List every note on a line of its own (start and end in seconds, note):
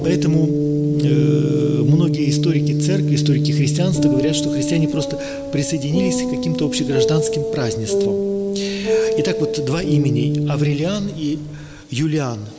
0.00 3.93 D3
3.94 4.90 D4
4.90 5.88 C#4
5.93 6.90 B3
6.90 7.87 A3
7.87 8.84 G3
8.84 9.82 A3
9.82 10.81 D3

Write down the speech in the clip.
поэтому Э, многие историки церкви, историки христианства говорят, что христиане просто присоединились к каким-то общегражданским празднествам. Итак, вот два имени– Аврелиан и Юлиан,